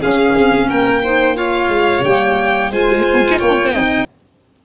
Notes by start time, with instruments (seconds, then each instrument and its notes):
0.00 clarinet C#4, tuba C#4, violin G#4 F5
0.38 tuba C4
0.68 tuba A#3, violin A#4 G5
1.03 clarinet D#4, violin C5
1.35 clarinet F4, violin C#5 F5
1.68 tuba G#3
2.03 tuba G3, clarinet A#3, violin G5
2.70 tuba G#3, clarinet F4, violin C5 G#5
3.37 tuba A#3, violin C#5 G5
3.73 tuba C4, clarinet D#4, violin D#5